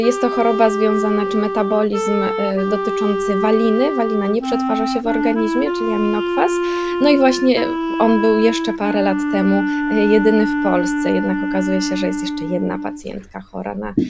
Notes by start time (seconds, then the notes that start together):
0.00 G4
1.91 A4
2.55 G4
4.39 C4
5.03 D4
5.34 E4
5.64 F4
7.53 E4
8.80 D4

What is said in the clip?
jest to choroba związana, czy metabolizm e, dotyczący waliny. Walina nie przetwarza się w organizmie, czyli aminokwas. No i właśnie on był jeszcze parę lat temu e, jedyny w Polsce, jednak okazuje się, że jest jeszcze jedna pacjentka chora na